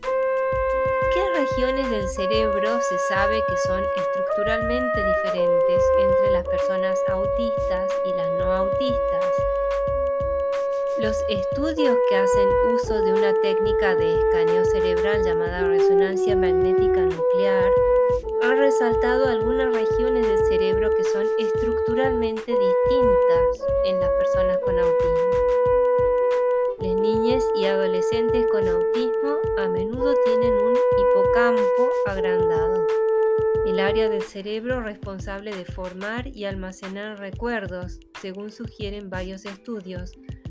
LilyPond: \new Staff \with { instrumentName = "horn" } { \time 4/4 \tempo 4 = 56 c''2 cis''2 | dis''4 c''4 cis''2~ | cis''2. b'4 | a'2~ a'8 g'8 fis'4 |
b'4 a'2.~ | a'4 b'4 cis''4 b'4~ | b'4 a'2. | b'2 a'2 | }